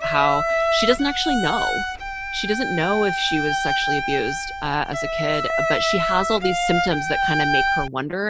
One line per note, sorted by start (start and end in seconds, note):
0.00 0.98 E5
0.98 1.96 F#5
1.99 4.92 G5
4.92 6.40 E5
6.41 6.90 F5
6.91 7.88 G5